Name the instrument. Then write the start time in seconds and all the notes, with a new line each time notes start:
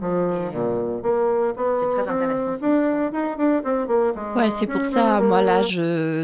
bassoon
0.00 F3
0.52 A#2
1.02 A#3
1.56 B3
2.07 C4
2.61 D4
3.12 D#4
3.37 D4
3.63 C4
3.87 A#3
4.14 G#3
4.67 C#4
4.91 C4
5.17 A#3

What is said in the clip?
Et euh, c'est très intéressant son histoire en fait. Ouais, c'est pour ça, moi là, je,